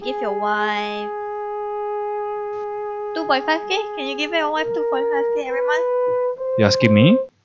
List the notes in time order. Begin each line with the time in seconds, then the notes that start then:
0.00 G#4
4.55 A#4
5.45 B4
6.36 C5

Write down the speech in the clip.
give your wife 2.5k. Can you give your wife 2.5k every month? You asking me?